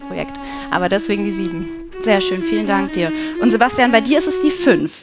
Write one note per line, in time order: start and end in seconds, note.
0.00 0.93 C#4
0.93 1.89 E4
1.93 2.40 F#4
2.40 2.64 E4
2.64 2.87 C#4
2.87 3.35 D#4
3.35 3.59 F4
3.62 3.83 G#4
3.83 4.07 C#4
4.10 4.57 F#4
4.57 4.81 F4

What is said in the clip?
Projekt. Aber deswegen die sieben. Sehr schön, vielen Dank dir. Und Sebastian, bei dir ist es die 5.